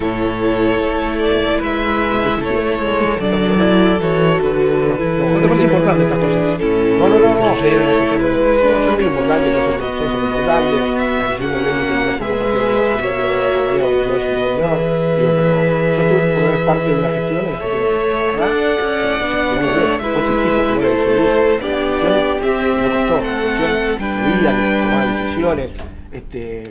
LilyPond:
<<
  \new Staff \with { instrumentName = "violin" } { \time 4/4 \tempo 4 = 75 cis''4. d''8 e''4 cis''4 | d''4 cis''8 b'2~ b'8~ | b'16 a'4 cis''4 b'4 cis''8.~ | cis''16 dis''4. e''8 fis''4 e''8.~ |
e''4~ e''16 dis''4 e''4.~ e''16~ | e''2. fis''4~ | fis''4 e''4 c''4 d''4 | e''4 fis''4 g''2 | }
  \new Staff \with { instrumentName = "violin" } { \time 4/4 a'2 b'4 a'4~ | a'2.~ a'16 gis'8.~ | gis'16 e'4 a'4 b'4 fis'8.~ | fis'2.~ fis'16 b'8.~ |
b'16 cis''4 b'2~ b'8.~ | b'2 cis''4 d''4~ | d''8 cis''8 b'4 a'4 g'4~ | g'4 a'4 b'2 | }
  \new Staff \with { instrumentName = "viola" } { \time 4/4 e'1 | d'8 e'8 fis'4~ fis'16 e'4. d'16~ | d'16 cis'4 e'4. d'8 cis'8.~ | cis'16 b2 cis'4 gis'8.~ |
gis'16 fis'2 gis'4.~ gis'16~ | gis'2 a'2 | d'4 e'2 d'4 | c'2 d'2 | }
  \new Staff \with { instrumentName = "cello" } { \time 4/4 a,4 a4 gis4 a8 gis8 | fis4 e8 d8. e4.~ e16~ | e16 a,4 a4 gis4 ais8.~ | ais16 b2 ais4 gis8.~ |
gis16 ais4 b4 e4.~ e16~ | e2 a4 d'8 cis'8 | b8 a8 gis4 a4 b4 | c'4 a4 g2 | }
>>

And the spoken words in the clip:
Eh, ¿En qué sentido costó? ¿En este que estamos hablando? No. No, ¿No, a te ver parece importante estas cosas? No, no, no, que no. sucedieron en estos tres gobiernos. No, yo no digo importante, casos de corrupción son importantes. La decisión de Brenstein que no fue compartida por la ciudadanía que lo ha acompañado no es un tema menor. Digo, pero yo tuve, formé parte de una gestión en la gestión de Cristian. La verdad que se gestionó muy bien. Después, insisto, tomó la decisión de irse, pero la gestión este, no costó. La gestión fluía, de- tomaba decisiones, este,